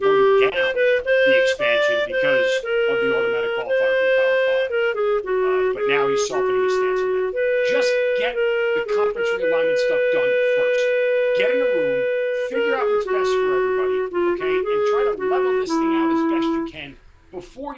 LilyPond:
\new Staff \with { instrumentName = "clarinet" } { \time 4/4 \tempo 4 = 115 g'4 c''8 b'8 c''4 d''4 | c''4 ais'2 c''4~ | c''4 ais'8 gis'8 fis'4 gis'4 | fis'2 b'2 |
ais'4 gis'8 ais'8 b'2~ | b'1 | ais'8 gis'8 fis'2 f'8 fis'8 | gis'4 fis'4 e'2 | }